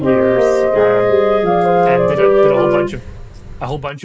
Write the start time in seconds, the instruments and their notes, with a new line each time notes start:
0.00 tuba C4, clarinet G4, horn C5, flute D#5
0.35 tuba A#3
0.72 tuba G#3, clarinet G#4
1.08 tuba G3
1.42 tuba F3, horn D5, flute F5
1.64 horn C5
1.97 flute D5
2.16 tuba G3, clarinet G4, horn B4
2.53 clarinet F4